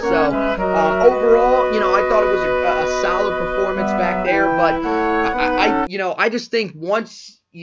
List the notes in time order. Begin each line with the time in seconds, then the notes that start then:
0.00 A#3 C#4 C#5 F#5
0.30 G#3 B4 E5
0.56 F#3 F#4 A#4 D#5
0.84 E5
1.09 B3 B4 D#5
3.74 G3 B3 E5
4.01 F#3
4.25 E3 E4 G5
4.81 A3 C#5 F#5
5.31 B3 D#4 B4
5.61 C#4 A4